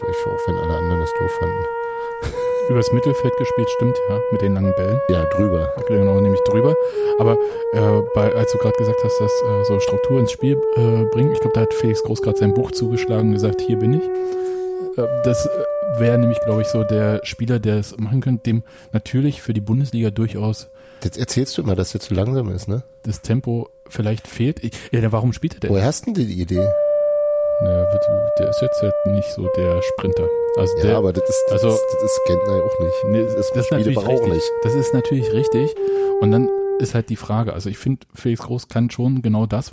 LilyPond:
\new Staff \with { instrumentName = "horn" } { \time 4/4 \tempo 4 = 52 ais'2 b'2 | cis''4 b'4 gis'8 ais'8 b'4~ | b'4 a'4. g'8 fis'4~ | fis'4 d''2 c''4~ |
c''1~ | c''2. d''4~ | d''4. c''8 ais'4 c''4~ | c''4. ais'4 a'8 g'4 | }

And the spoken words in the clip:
auch wenn alle anderen das doof fanden. Übers Mittelfeld gespielt, stimmt ja, mit den langen Bällen. Ja, drüber. Genau, nämlich drüber. Aber äh, bei, als du gerade gesagt hast, dass äh, so Struktur ins Spiel äh, bringen, ich glaube, da hat Felix Groß gerade sein Buch zugeschlagen und gesagt, hier bin ich. Äh, das äh, wäre nämlich, glaube ich, so der Spieler, der es machen könnte, dem natürlich für die Bundesliga durchaus Jetzt erzählst du immer, dass der zu langsam ist, ne? das Tempo vielleicht fehlt. Ich, ja, warum spielt er denn? Woher hast denn die Idee? Wird- der ist jetzt halt nicht so der Sprinter. Also Ja, der, aber das ist, das, also- ist, das ist Gentner ja auch nicht. Nee, das ist das ist natürlich auch richtig. nicht. Das ist natürlich richtig. Und dann ist halt die Frage, also ich finde, Felix Groß kann schon genau das,